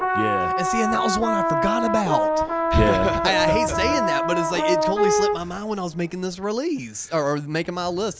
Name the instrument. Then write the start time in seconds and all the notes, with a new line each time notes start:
trombone
0.00 F#4
1.22 E4
2.08 D#4
2.48 E4
3.30 D#4
3.71 E4
4.56 D#4
4.96 G#4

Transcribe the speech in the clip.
Yeah, And see, and that was one I forgot about. yeah. I, I hate saying that, but it's like it totally slipped my mind when I was making this release or, or making my list.